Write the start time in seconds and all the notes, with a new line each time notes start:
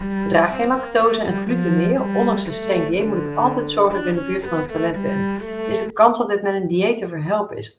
0.00 G3
0.49 C4
0.74 A#3
0.99 A3
1.24 G3
1.47 F3
1.95 G3
2.48 A3
2.93 D3
3.92 D4
4.15 C#4
4.45 B3
4.69 A3
4.95 G3
5.40 A3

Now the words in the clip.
Verdraag geen lactose en gluten meer. Ondanks een streng dieet moet ik altijd zorgen dat ik in de buurt van het toilet ben. Is de kans dat dit met een dieet te verhelpen is?